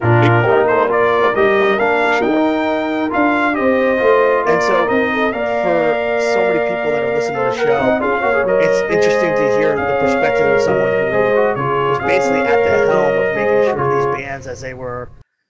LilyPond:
<<
  \new Staff \with { instrumentName = "trumpet" } { \time 4/4 \tempo 4 = 135 ais'4. c''8 d''4 dis''4 | f''4 g''2 f''4 | dis''2 d''4 dis''4 | f''1~ |
f''4 fis''4 f''4 dis''4~ | dis''2 f''2 | dis''2 cis''4 f''4~ | f''4 dis''2 cis''4 | }
  \new Staff \with { instrumentName = "horn" } { \time 4/4 f'4 g'8 a'8 ais'2~ | ais'1 | c''2 ais'4. a'8 | d''1~ |
d''8 c''8 ais'8 dis''8 gis'8 cis''4. | c''2 cis''2~ | cis''4 c''4 gis'4 cis''4~ | cis''2 c''4 gis'4 | }
  \new Staff \with { instrumentName = "trombone" } { \time 4/4 d'4 dis'4 f'4 g'4 | d'4 dis'2 f'4 | g'4 f'2 dis'4 | ais'1~ |
ais'8 a'8 ais'8 dis'8 f'8 fis'16 gis'16 ais'4 | gis'2. ais'4~ | ais'4 gis'8 fis'8 f'4 gis'4 | ais'2 gis'8. fis'16 f'4 | }
  \new Staff \with { instrumentName = "tuba" } { \time 4/4 ais,4 ais2 g4 | ais4 dis'2 d'4 | c'4 a4 ais4 c'4 | ais1~ |
ais4. c'8 cis'8 ais8 fis4 | gis2 cis'8 c'8 ais8 gis8 | fis4 gis4 cis4 cis'8 c'8 | ais8 gis8 fis4 gis4 cis4 | }
>>